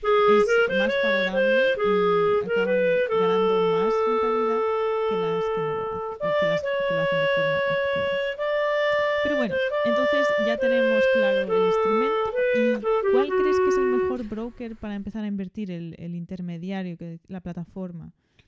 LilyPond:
\new Staff \with { instrumentName = "clarinet" } { \time 4/4 \tempo 4 = 136 gis'4 ais'8 c''8 cis''4 c''4 | gis'4. ais'8 b'4 a'4~ | a'1~ | a'2 d''4 cis''4~ |
cis''2. d''4~ | d''4. c''8 d''2 | c''2 a'2 | b'4 a'8 g'8 fis'2 | }